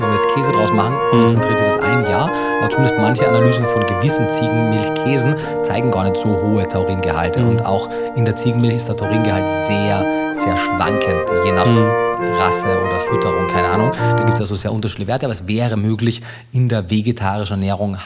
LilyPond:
<<
  \new Staff \with { instrumentName = "trumpet" } { \time 4/4 \tempo 4 = 133 cis''4 c''4 cis''4 dis''4 | f''8 fis''8 gis''4 fis''4 f''8 dis''8 | d''4 g''2. | f''1~ |
f''1 | g''2. f''4 | dis''4 f''8 dis''8 d''4 c''4 | d''8 dis''8 c''2 ais'4 | }
  \new Staff \with { instrumentName = "horn" } { \time 4/4 ais'4. a'8 ais'4 gis'4~ | gis'4 ais'2 c''4 | ais'1~ | ais'1~ |
ais'1~ | ais'1 | c''2 ais'4 a'4 | ais'2 a'4 f'4 | }
  \new Staff \with { instrumentName = "trombone" } { \time 4/4 f'2. dis'4 | cis'8 dis'8 f'4 dis'8 d'8 c'4 | f'4 dis'2. | d'1~ |
d'1 | dis'2. f'4 | g'4 f'2.~ | f'4 g'4 f'8 dis'8 d'4 | }
  \new Staff \with { instrumentName = "tuba" } { \time 4/4 ais4 f4 ais4 c'4 | cis'4 d'4 dis'4 a4 | ais4 dis2. | ais1~ |
ais1 | dis2 dis'4 d'4 | c'8 ais8 a4 ais4 f4 | ais4 f2 ais,4 | }
>>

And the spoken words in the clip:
Wenn wir jetzt Käse draus machen, Mhm. konzentriert sich das ein, ja. Aber zumindest manche Analysen von gewissen Ziegenmilchkäsen zeigen gar nicht so hohe Tauringehalte. Mhm. Und auch in der Ziegenmilch ist der Tauringehalt sehr, sehr schwankend, je nach Mhm. Rasse oder Fütterung, keine Ahnung. Da gibt es also sehr unterschiedliche Werte, aber es wäre möglich, in der vegetarischen Ernährung